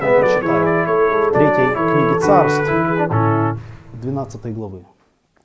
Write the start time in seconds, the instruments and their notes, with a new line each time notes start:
0.00 tuba G#3, trombone B3, horn B4, trumpet E5
0.22 tuba F#3, horn A4, trumpet D5
0.41 tuba E3, trombone E4, horn G#4, trumpet C#5
0.65 trumpet D5
0.86 tuba A3, horn A4, trumpet C#5
1.09 tuba G#3
1.32 tuba F#3, trombone D4, trumpet D5
1.57 horn G#4
1.73 tuba E3, trombone E4, horn A4, trumpet C#5
2.21 tuba D3, trombone F#4, trumpet B4
2.66 tuba E3, trombone E4
2.87 horn G#4
2.97 trombone D4
3.10 tuba A2, trombone C#4, horn E4, trumpet A4